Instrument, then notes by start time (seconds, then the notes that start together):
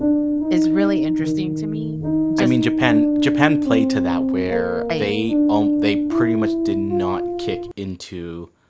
tuba
0.00 D4
0.41 D#4
1.22 D#3
2.03 D#4
2.85 D4
3.64 C4
4.49 A#3
5.29 D4
6.10 E4
6.90 F4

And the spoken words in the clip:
is really interesting to me I mean, Japan Japan played to that where I- they um they pretty much did not kick into